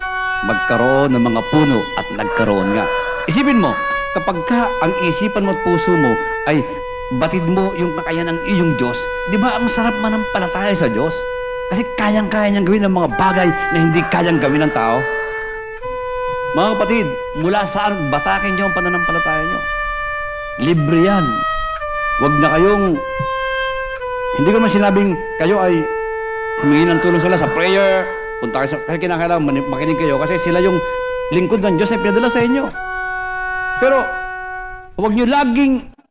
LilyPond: \new Staff \with { instrumentName = "oboe" } { \time 4/4 \tempo 4 = 55 fis'4 b'4 ais'16 b'8. cis''4 | b'4 a'4 b'2~ | b'1 | g'4 a'4. b'4. |
d''2. dis''4 | d''4 c''4 b'4 a'4~ | a'2. b'4~ | b'4 ais'4 fis'2 | }